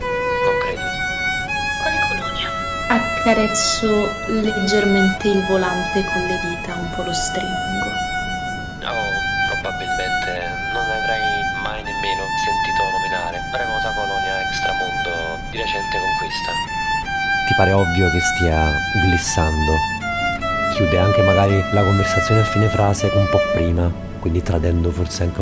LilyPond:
\new Staff \with { instrumentName = "violin" } { \time 4/4 \tempo 4 = 81 b'4 fis''4 gis''4 e''4~ | e''2 fis''4 gis''4~ | gis''4 fis''2. | g''4 fis''4 g''2 |
a''2 g''2~ | g''4 a''4 ais''8 a''8 g''4 | fis''4 g''4 a''4 f''8 e''8 | d''4 e''2 d''4 | }